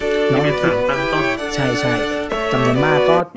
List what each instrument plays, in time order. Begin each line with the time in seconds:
0.00 cello D4, viola F#4, violin A4 D5
0.47 cello B3, violin B4
0.91 cello E4, viola G4, violin G5
1.16 violin C#5
1.36 cello D4, viola A4, violin D5 F#5
2.29 cello A3, violin C#5 E5
2.52 viola G4
2.74 cello B3, viola F#4, violin B4 D5